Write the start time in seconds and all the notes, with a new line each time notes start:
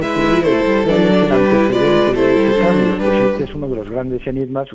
0.00 G#3 E4 B4 E5
0.43 A3 A4 C5
0.65 G3
0.87 F#3 D4 D5
1.29 G3 G4 B4
1.49 E4
1.71 G#3 F4 B4 D5
2.14 A3 E4 A4 C5
2.35 G3
2.54 F#3 D4
2.98 G3 G4 B4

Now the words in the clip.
ocurrió? ¿Cuál es el antecedente de ese cambio? Pues este es uno de los grandes enigmas,